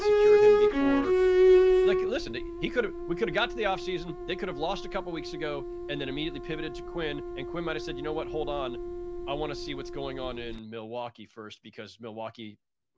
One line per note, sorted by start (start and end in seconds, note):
0.00 0.71 G#4
0.72 1.04 C#4
1.04 2.09 F#4
2.09 10.56 F4